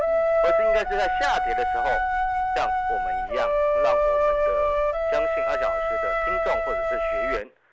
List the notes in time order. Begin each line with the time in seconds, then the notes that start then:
0.00 E5
0.83 F#5
3.29 D5
4.92 E5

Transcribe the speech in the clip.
嗯嗯。而是应该是在下跌的时候，像我们一样，让我们的相信阿翔老师的听众或者是学员，